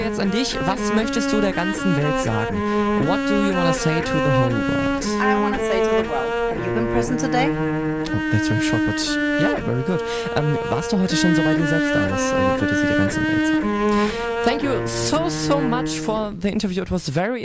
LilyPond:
\new Staff \with { instrumentName = "cello" } { \time 4/4 \tempo 4 = 119 gis8 ais8 c'8 gis8 cis'4 dis'8 cis'8 | c'8 ais8 gis4 cis'4 c'8 ais8 | c'4 cis'4 gis4 a4 | ais4 ais,4 dis2 |
dis'2 d'4 ais4~ | ais2 dis'4 d'4 | c'4 d'4 dis'4 gis4 | ais4 ais,4 dis2 | }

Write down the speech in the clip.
jetzt an dich. Was möchtest du der ganzen Welt sagen? What do you want to say to the whole world? I want to say to the world, have you been present today? Oh, that's very short, but yeah, very good. Ähm, warst du heute schon so bei dir selbst da? Das also, würde sie der ganzen Welt sagen. Thank you so, so much for the interview. It was very